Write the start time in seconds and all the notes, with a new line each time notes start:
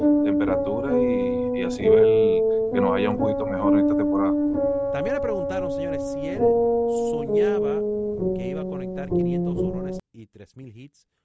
0.00 D4
0.47 C#4
0.88 B3
1.82 A3
2.71 B3
3.18 C#4
3.62 D4
4.54 C#4
6.39 A#3
7.27 G#3
8.19 F#3
9.10 F3
9.56 F#3